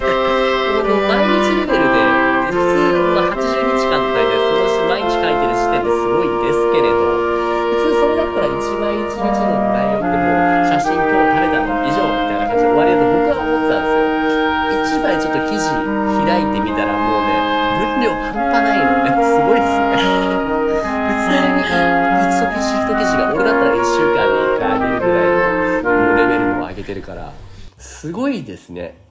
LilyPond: <<
  \new Staff \with { instrumentName = "flute" } { \time 4/4 \tempo 4 = 72 e''4 d''4 c''4. d''8 | e''2 f''4 d''4~ | d''2. dis''4 | f''4 g''4 f''2 |
g''2. ais''4 | gis''2 f''2 | dis''2 f''4 dis''4 | cis''4 c''8 cis''16 dis''16 c''4 ais'4 | }
  \new Staff \with { instrumentName = "oboe" } { \time 4/4 c''4 b'4 g'4 a'8 b'8 | c''2. ais'4~ | ais'1 | gis'4 g'4 c''4 ais'4~ |
ais'1 | c''2 gis'4 ais'4~ | ais'4 gis'2~ gis'8 fis'8 | f'8 ais'4 a'16 g'16 a'4 f'4 | }
  \new Staff \with { instrumentName = "clarinet" } { \time 4/4 g'4. f'8 e'4 f'4 | g'2 f'2~ | f'2. ais4 | d'4 dis'2 d'4 |
dis'1~ | dis'2 cis'2~ | cis'4 c'4 cis'4 c'4 | cis'8 f'8 fis'8 c'8 f'8 dis'8 d'4 | }
  \new Staff \with { instrumentName = "bassoon" } { \time 4/4 c'4 g4 c4 f4 | c'4 ais4 a4 ais4~ | ais2 gis4 g4 | f4 dis4 gis4 ais4 |
dis2 dis'4 g4 | gis2 cis'8 c'8 ais8 gis8 | fis8 dis8 gis8 fis8 f8 fis8 gis4 | ais4 dis4 f4 ais,4 | }
>>